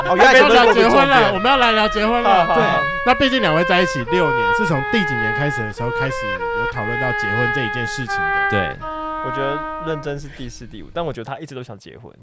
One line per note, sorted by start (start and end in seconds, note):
0.00 0.67 C5
0.68 1.33 C#5
1.33 2.01 D#5
2.04 3.36 C#5
3.36 4.03 C5
4.06 4.72 A#4
4.72 5.73 G#4
5.77 6.08 A#4
6.08 6.38 C5
6.38 6.72 A#4
6.74 8.06 G#4
8.06 8.73 G4
8.80 10.15 D#4